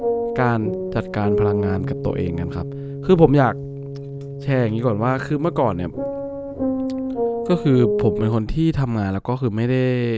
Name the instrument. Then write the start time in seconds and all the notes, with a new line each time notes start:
tuba
0.00 A#3
0.63 F#3
1.21 G#3
1.77 C#3
5.96 C#4
6.58 C4
7.15 A#3
7.73 G#3